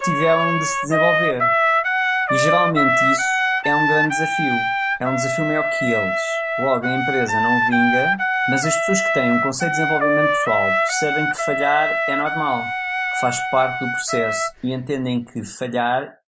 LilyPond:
\new Staff \with { instrumentName = "trumpet" } { \time 4/4 \tempo 4 = 132 cis''2 dis''4 e''4 | fis''4 d''4 e''4 fis''4 | a''4 g''2 e''4~ | e''2. fis''4 |
a''4 g''4 fis''4 e''4~ | e''4 fis''4 d''4 e''4 | fis''4 e''2 fis''4~ | fis''2. e''4 | }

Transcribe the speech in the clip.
tiveram de se desenvolver. E geralmente isso é um grande desafio. É um desafio maior que eles. Logo, a empresa não vinga, mas as pessoas que têm um conceito de desenvolvimento pessoal percebem que falhar é normal, que faz parte do processo e entendem que falhar